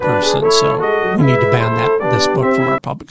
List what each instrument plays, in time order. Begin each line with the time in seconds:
0.00 tuba B3, trombone D4, horn F#4, trumpet B4
0.21 horn G#4
0.39 tuba A3, trombone E4, horn A4, trumpet C#5
0.78 tuba G#3, trombone F#4, trumpet D#5
1.02 tuba F#3
1.18 tuba G#3, trombone E4, horn B4, trumpet E5
1.59 tuba A3, horn A4, trumpet C5
1.99 tuba B3, trombone D4, horn G4, trumpet D5
2.41 trombone C4, tuba C4, trumpet E5
2.59 trombone E4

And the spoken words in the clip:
person, so we need to ban that this book from our public